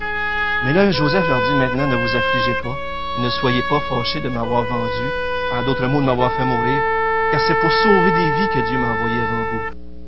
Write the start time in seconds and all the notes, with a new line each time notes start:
0.00 G#4
0.92 B4
1.77 C5
2.62 C#5
4.42 B4
6.18 A4